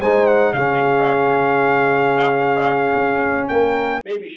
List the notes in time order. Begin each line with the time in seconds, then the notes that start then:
0.00 G#3 D#4 C5 G#5
0.26 F#5
0.52 C#3 C#4 G#4 F5
2.95 C#4
3.48 A#3 A#4 G5